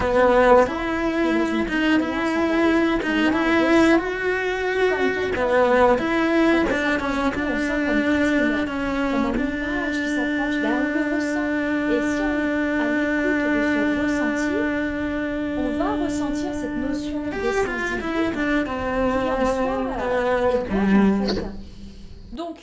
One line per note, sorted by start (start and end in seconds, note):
0.00 0.66 B3
0.66 1.66 E4
1.68 1.99 D#4
1.99 2.99 E4
3.02 3.32 D#4
3.32 3.98 E4
3.98 5.32 F#4
5.35 5.98 B3
5.98 6.65 E4
6.70 6.99 D4
6.99 7.33 C#4
7.34 8.67 D4
8.67 9.33 C#4
9.36 17.32 D4
17.32 17.65 G4
17.66 17.99 F4
18.00 18.33 E4
18.34 18.65 D4
18.65 19.98 C4
19.98 20.65 B3
20.69 21.36 G3